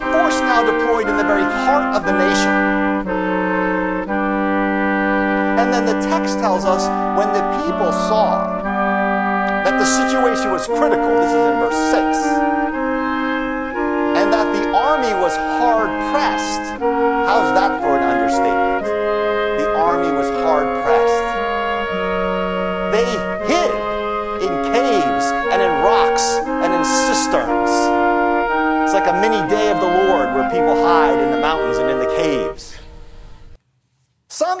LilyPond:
<<
  \new Staff \with { instrumentName = "flute" } { \time 4/4 \tempo 4 = 59 c''2 b'4 c''4 | b'2~ b'8 g'4 d''8~ | d''4. dis''4 f''4 g''8~ | g''8 gis''2 g''4 gis''8~ |
gis''8 fis''4 f''4 dis''4 f''8~ | f''4. dis''2~ dis''8 | f''4 g''4 gis''4 f''4 | g''4 f''2 dis''4 | }
  \new Staff \with { instrumentName = "oboe" } { \time 4/4 g'4 f'4 g'4 a'4 | g'2~ g'8 d'4.~ | d'8 g'2 ais'4.~ | ais'8 c''4 ais'2 c''8~ |
c''8 ais'4 gis'8 ais'8 c''4 cis''8~ | cis''2. c''4 | cis''2 c''4 ais'4~ | ais'4 c''4 ais'2 | }
  \new Staff \with { instrumentName = "clarinet" } { \time 4/4 dis'4 d'8 c'8 d'4 dis'4 | d'2~ d'8 b4 a8~ | a8 b4 c'4 d'4 dis'8~ | dis'4. f'4 dis'4.~ |
dis'8 cis'8 dis'8 f'8 fis'8 gis'4.~ | gis'8 ais'2~ ais'8 gis'4~ | gis'4 ais'4 dis'4 f'4 | dis'4. d'16 c'16 d'4 g'4 | }
  \new Staff \with { instrumentName = "bassoon" } { \time 4/4 c'8 ais8 gis4 g4 fis4 | g2.~ g8 fis8~ | fis8 g4 c'4 ais4 dis'8 | d'8 c'4 d'4 dis'4 gis8~ |
gis8 ais8 c'8 cis'4 gis4 cis'8 | c'8 ais8 gis8 fis4. gis4 | cis'4 ais4 c'4 d'4 | dis'4 gis4 ais4 dis4 | }
>>